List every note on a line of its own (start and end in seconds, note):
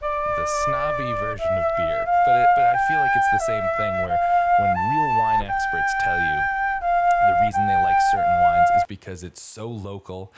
0.01 1.37 D5
1.38 2.05 E5
2.05 2.73 F5
2.73 3.39 G5
3.39 4.07 E5
4.08 4.74 F5
4.74 5.42 A5
5.47 6.81 G5
6.81 7.49 F5
7.52 8.16 G5
8.16 8.84 F5